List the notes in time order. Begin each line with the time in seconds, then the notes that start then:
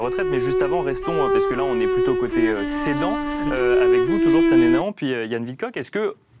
0.02 F#4
1.02 G4
1.53 F#4
2.31 E4
2.55 D4
3.56 F#4
4.07 E4